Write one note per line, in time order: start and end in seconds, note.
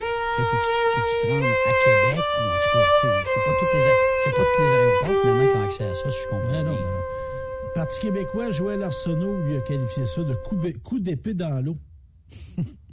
0.00 1.40 A#4
1.40 2.13 C5
2.16 3.24 D5
3.25 4.32 C5
4.32 5.04 B4
5.07 5.79 G4
5.79 10.65 C5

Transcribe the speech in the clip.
sais, faut que tu, faut que tu te rendes à Québec ou en tout cas, c'est pas toutes les, c'est pas tous les aéroports finalement qui ont accès à ça, si je comprends Ben non, bien. ben non. Parti québécois, Joël Arsenault, lui a qualifié ça de coup, coup d'épée dans l'eau.